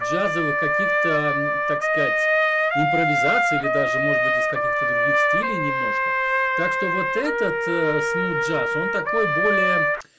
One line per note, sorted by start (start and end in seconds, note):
0.00 1.81 D5
1.81 2.71 D#5
2.71 3.62 F5
3.62 4.53 D#5
4.55 5.42 D5
5.42 7.24 C5
7.25 9.05 A#4
9.05 9.96 D5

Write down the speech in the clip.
джазовых каких-то, так сказать, импровизаций или даже, может быть, из каких-то других стилей немножко. Так что вот этот э, смут джаз, он такой более